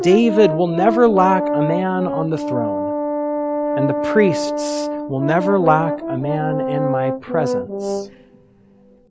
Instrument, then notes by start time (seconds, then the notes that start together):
horn
0.00 F4
0.21 D#4
0.62 E4
1.04 D4
1.87 C#4
2.28 D4
5.17 E4
5.38 D4
5.57 C4
5.77 D4
5.98 E4
6.21 D4
6.38 C4
7.27 B3
7.66 G3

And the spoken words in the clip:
David will never lack a man on the throne, and the priests will never lack a man in my presence.